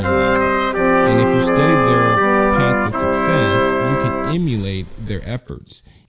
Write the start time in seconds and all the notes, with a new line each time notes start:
0.00 G3 C4 C5 F5
0.39 D#5
0.73 F3 C4 G4 D5
1.10 C5
1.45 G#4 D5
2.16 G3 B3 G4
2.54 F4
2.90 C3 G3 E4 C5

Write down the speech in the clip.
your life. And if you study their path to success, you can emulate their efforts.